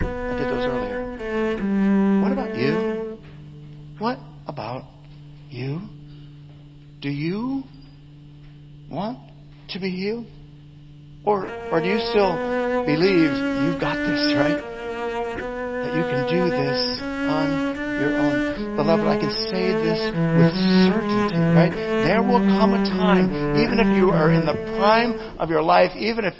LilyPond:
\new Staff \with { instrumentName = "cello" } { \time 4/4 \tempo 4 = 76 b4. a8 g4 a4 | d1~ | d1~ | d2~ d8 ais4 b8~ |
b8 cis'4 d'4 ais4 b8~ | b4. cis'4 d'4 gis8~ | gis8 a4 e8 fis8 gis8 e8 a8 | g4 fis8 d8 g8 e8 a4 | }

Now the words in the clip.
I did those earlier. What about you? What about you? Do you want to be healed? Or, or do you still believe you've got this, right? That you can do this on your own. Beloved, I can say this with certainty, right? There will come a time, even if you are in the prime of your life, even if